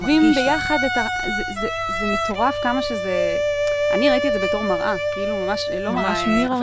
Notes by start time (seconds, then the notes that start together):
0.00 F#5
1.55 E5
2.34 D5
5.95 E5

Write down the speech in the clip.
חווים ביחד את ה... זה, זה, זה מטורף כמה שזה... אני ראיתי את זה בתור מראה, כאילו ממש, לא מראה, ממש mirror